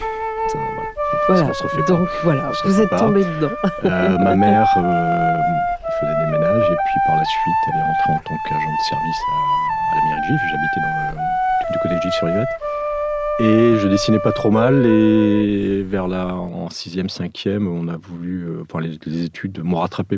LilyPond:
\new Staff \with { instrumentName = "flute" } { \time 4/4 \tempo 4 = 124 a'2 d''4 cis''4 | d''1 | e''8 f''8 g''4 f''2 | e''4 d''4 g''4 a''4 |
g''4 a''2 b''4 | a''4 g''2 fis''4 | e''2 d''2~ | d''2 b'2 | }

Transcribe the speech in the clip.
Ça, voilà. voilà. On se refait pas. Donc voilà, se vous êtes tombé dedans. Euh, ma mère euh, faisait des ménages et puis par la suite, elle est rentrée en tant qu'agent de service à, à la mairie de Gif. J'habitais dans le, du, côté de Gif-sur-Yvette. Et je dessinais pas trop mal. Et vers la en sixième, cinquième, on a voulu, euh, enfin les, études m'ont rattrapé